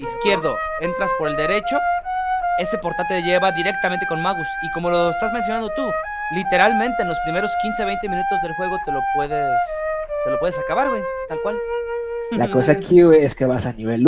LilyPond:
\new Staff \with { instrumentName = "flute" } { \time 4/4 \tempo 4 = 149 ais'4 dis''4 c''4 dis''4 | f''4 fis''4 f''8 dis''8 gis''4 | g''1 | f''2 dis''4 gis''4 |
g''4 f''2. | g''4 gis''4 g''4 f''4 | dis''4 d''4 c''2 | ais'2. g'4 | }